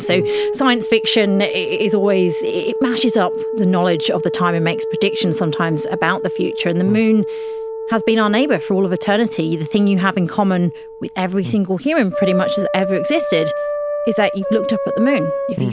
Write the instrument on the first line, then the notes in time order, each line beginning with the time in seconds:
horn
0.00 G#4
0.59 A4
12.10 D5
14.41 C#5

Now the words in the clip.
So mm. science fiction is always it mashes up the knowledge of the time and makes predictions sometimes about the future. And the mm. moon has been our neighbor for all of eternity. The thing you have in common with every mm. single human, pretty much has ever existed, is that you've looked up at the moon. If you mm.